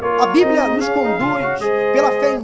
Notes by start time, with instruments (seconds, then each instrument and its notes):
0.00 tuba A#3, trombone F4, horn A#4, trumpet C#5
0.39 tuba C4, trombone D#4, trumpet D#5
0.63 horn G#4
0.80 trombone C#4, tuba C#4, trumpet F5
1.04 trombone D#4
1.19 tuba C#3, trombone F4, horn C#5
1.42 trombone F#4
1.59 tuba G#3, trombone G#4, horn C5, trumpet D#5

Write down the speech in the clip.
A Bíblia nos conduz, pela fé em